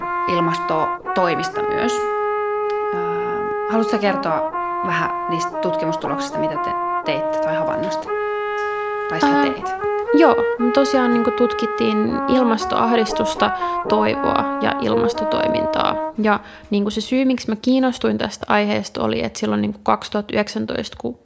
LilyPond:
\new Staff \with { instrumentName = "trombone" } { \time 4/4 \tempo 4 = 119 f'2 fis'4 gis'4~ | gis'1 | cis'8 dis'8 f'2 dis'4 | cis'8 dis'8 f'4 dis'2 |
gis'2. fis'8 gis'8 | ais'4 gis'2. | cis'4 fis'4 dis'8 fis'8 f'8 dis'8 | cis'4. ais8 dis'2 | }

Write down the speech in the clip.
ilmastotoimista myös. haluatko kertoa vähän niistä tutkimustuloksista, mitä te teitte tai havainnosta? Tai sä teit? Joo, me tosiaan niin tutkittiin ilmastoahdistusta, toivoa ja ilmastotoimintaa. Ja niin se syy, miksi mä kiinnostuin tästä aiheesta oli, että silloin niin kuin 2019, kun